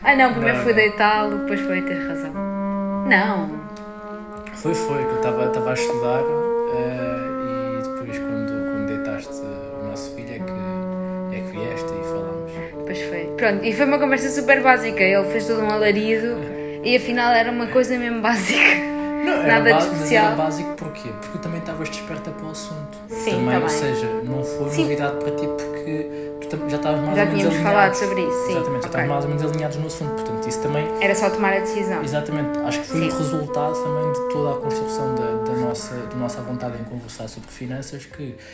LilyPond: \new Staff \with { instrumentName = "bassoon" } { \time 4/4 \tempo 4 = 52 gis4 cis'4 g4 gis4 | a4 ais4 c'4 cis'4 | cis4 fis4 e4 d4~ | d1 |
d'2 gis2 | a4 d2 d'4 | b4 e4 a2 | d'8 c'8 b4 a4 gis4 | }